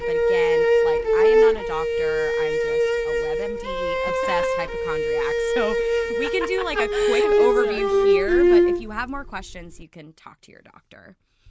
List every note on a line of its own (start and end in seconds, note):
0.00 1.03 A#4
1.04 1.56 A4
1.58 3.63 A#4
3.63 4.67 C5
4.67 6.72 A#4
6.72 7.75 G#4
7.76 8.27 G4
8.27 8.79 F4